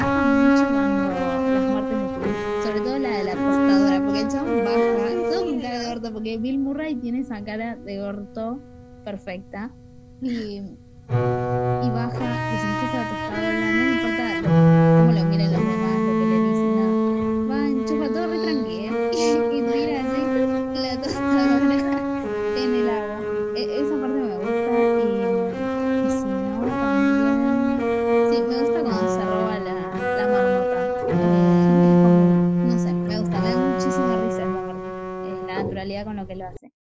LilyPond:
\new Staff \with { instrumentName = "double bass" } { \time 4/4 \tempo 4 = 54 cis'4 c'4 gis4 cis'4 | ais4 b2.~ | b2 b,4 dis'4 | e'4 e4 a2~ |
a4 ais4 c'4 cis'4 | gis2 ais4 c'4 | cis'4 ais4 fis4 b4 | f2 fis2 | }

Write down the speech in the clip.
gusta mucho cuando las muertes de Phil, sobre todo la de la tostadora, porque el chabón baja, Ah, sí, todo sí, con cara de orto, porque Bill Murray tiene esa cara de orto perfecta, y, y baja, desenchufa la tostadora, no le importa lo- cómo lo miren los demás, lo que le dicen, nada. Va, enchufa todo re tranqui, ¿eh? y, y tira así la tostadora en el agua. E- esa parte me gusta y, y si no, también... Sí, me gusta cuando se roba la, la marmota. Eh, es como, no sé, me gusta, me da muchísima risa esa parte, eh, la naturalidad con lo que lo hace.